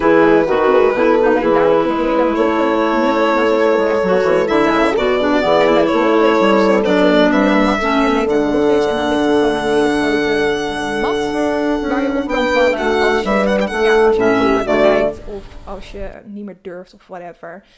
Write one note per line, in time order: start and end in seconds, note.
0.00 0.46 E3
0.00 0.46 E4
0.00 0.46 G#4
0.00 2.35 B4
0.46 0.93 D#3
0.46 0.70 F#4
0.46 0.95 F#4
0.71 0.94 G#4
0.93 1.40 B2
0.93 1.19 E4
0.93 1.39 A4
1.20 1.40 D#4
1.39 1.88 E3
1.39 4.00 E4
1.39 1.86 G#4
1.88 2.35 G#3
1.88 2.34 B4
2.34 3.77 A3
2.34 5.18 A4
2.34 4.47 C#5
3.77 4.01 G#3
4.02 4.23 F#3
4.02 4.46 F#4
4.23 4.46 E3
4.46 4.72 D3
4.46 4.93 E4
4.46 4.95 E5
4.73 4.96 C#3
4.96 5.43 B2
4.96 5.20 F#4
4.96 5.86 D5
5.19 5.41 D4
5.19 5.31 G#4
5.32 5.43 F#4
5.41 5.91 E3
5.41 5.64 B3
5.41 5.89 G#4
5.65 6.83 E4
5.86 7.30 A4
5.86 6.81 C#5
5.93 6.40 A3
6.40 6.86 G3
6.85 7.31 F#3
6.85 7.80 D4
6.85 7.32 D5
7.30 7.79 G3
7.30 7.77 B4
7.30 8.26 E5
7.77 8.24 A3
7.77 8.25 C#4
7.77 12.26 A4
8.24 11.31 D3
8.24 14.15 D4
8.24 12.28 F#5
11.32 11.79 D4
11.81 12.25 C#4
12.25 12.73 B3
12.25 12.76 B4
12.25 12.75 G5
12.76 13.24 A3
12.76 13.24 F#4
12.76 13.24 F#5
13.24 13.71 G3
13.24 13.69 B4
13.24 13.46 E5
13.46 13.58 F#5
13.60 14.14 F#5
13.60 13.66 G5
13.69 14.14 A3
13.69 14.40 A4
14.14 14.62 A2
14.14 14.63 C#4
14.14 14.66 E5
14.40 14.63 G4
14.63 15.12 D3
14.63 15.12 A3
14.63 15.10 F#4
14.63 15.14 D5